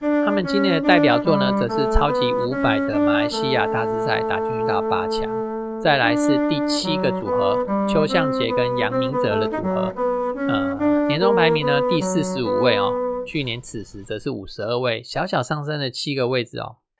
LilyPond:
\new Staff \with { instrumentName = "bassoon" } { \time 4/4 \tempo 4 = 145 d'4 cis'4 d'4 g4 | a4 b4 cis'4 d'4 | a1~ | a2~ a8 d'4.~ |
d'8 fis4 b4 g4 c'8~ | c'8 b4 c'8 b8 a8 dis'16 fis8. | b4 cis'4 d'4 ais4 | b4 fis4 b2 | }